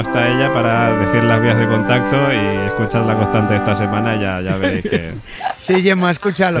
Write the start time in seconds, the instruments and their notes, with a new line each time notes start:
0.00 bassoon C3, clarinet E4, oboe G4, flute C5
0.70 bassoon F#3, clarinet D4, oboe A4, flute D5
1.42 bassoon G3, flute C5
1.82 oboe G4, flute B4
2.17 bassoon D3, flute A4
2.53 oboe F#4, flute B4
2.87 bassoon G2, clarinet B3, oboe D4, flute G4